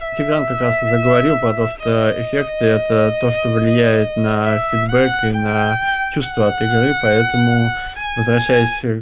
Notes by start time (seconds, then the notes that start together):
0.00 E5
1.79 D#5
4.44 E5
4.88 F#5
5.33 G5
6.20 F#5
7.95 G#5